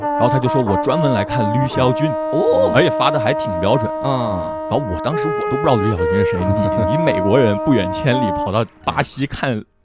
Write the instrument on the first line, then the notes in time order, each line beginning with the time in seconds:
trombone
0.00 D4
0.44 D#4
0.69 D4
0.86 D#4
1.27 D4
1.72 D#4
5.10 G#4
5.96 A#4
6.39 D#4
8.09 D4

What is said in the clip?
然后他就说我专门来看吕小军，哦。而且发的还挺标准。啊，然后我当时我都不知道吕小军是谁，你你美国人不远千里跑到巴西看